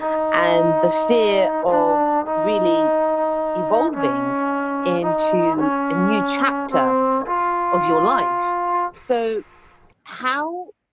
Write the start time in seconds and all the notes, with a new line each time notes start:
0.00 D#4
1.71 D4
2.25 D#4
3.92 C#4
5.02 D#4
5.59 C#4
6.70 C4
7.26 F4